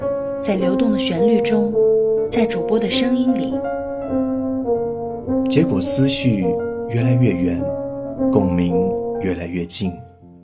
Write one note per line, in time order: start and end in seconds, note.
0.00 0.57 C#4
0.60 1.16 C4
1.16 1.72 A#3
1.72 2.30 A3
2.32 2.90 A#3
2.91 3.49 C4
3.50 4.08 C#4
4.09 4.64 C4
4.64 5.23 A#3
5.27 5.83 C4
5.83 6.41 C#4
6.41 6.99 A#3
6.99 7.57 C4
7.57 8.16 C#4
8.18 8.70 C4
8.70 9.28 A#3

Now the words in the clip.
在流动的旋律中，在主播的声音里，结果思绪越来越远，共鸣越来越近，